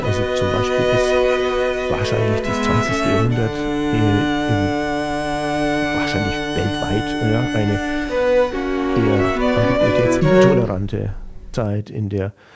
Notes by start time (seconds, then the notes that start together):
0.00 B3 F#4 B4 D#5
2.02 A3
2.43 G#3 B3 E5
2.87 A3 C#4 A4
3.28 D3 D4 F#5
7.67 D4
8.09 B3 B4
8.52 A#3 C#4 F#4
9.18 E5
9.34 B3 D5
9.60 C#4
9.78 B2 D4 B4
10.03 E4
10.21 F#3 F#4 A#4 C#5